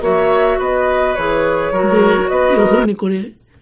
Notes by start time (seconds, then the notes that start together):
0.00 A#3 F#4 C#5 E5
0.58 B3 B4 D#5
1.14 E3 G#4 C#5
1.71 F#3 F#4 A#4
2.28 B3 B4 D#5
2.57 A#4